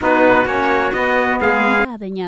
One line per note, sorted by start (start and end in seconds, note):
0.00 0.45 B3
0.00 0.45 D#4
0.00 1.41 F#4
0.00 0.47 B4
0.45 0.91 A#3
0.45 0.92 C#4
0.45 0.92 C#5
0.92 1.40 B3
0.92 1.85 B3
0.92 1.39 D#5
1.40 1.85 G#3
1.40 1.85 G#4
1.40 1.85 F5